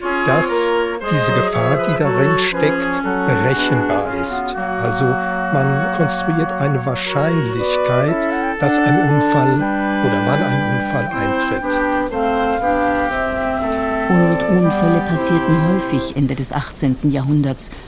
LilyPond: <<
  \new Staff \with { instrumentName = "flute" } { \time 4/4 \tempo 4 = 119 cis''2 dis''4 e''4 | cis''4 b'8 cis''8 a'4 gis'4~ | gis'8 fis'2~ fis'8 cis''4~ | cis''2. d''4 |
e''8 fis''16 g''16 fis''4 a''4 g''4~ | g''1 | f''2 e''2 | d''2 c''2 | }
  \new Staff \with { instrumentName = "oboe" } { \time 4/4 gis'4 ais'4 c''4 cis''8 b'8 | a'4 gis'4 fis'2 | f'4 fis'2.~ | fis'2 ais'4 b'4 |
a'2. b'4~ | b'2 c''4 g'4 | c''4 g'2 a'4~ | a'4 g'2. | }
  \new Staff \with { instrumentName = "clarinet" } { \time 4/4 f'2 gis'2 | fis'4 cis'2 d'4 | cis'8 b8 ais2.~ | ais2 fis'2 |
e'4 d'2.~ | d'2 e'4 d'4 | c'4 d'4 c'2~ | c'4 b4 e'2 | }
  \new Staff \with { instrumentName = "bassoon" } { \time 4/4 cis'8 c'8 ais4 gis8 fis8 f4 | fis4 f4 fis4 b,4 | cis4 fis2.~ | fis2. b4 |
cis'4 d'4 d4 g4~ | g2 c'4 b4 | a4 b4 c'4 a4 | f4 g4 c2 | }
>>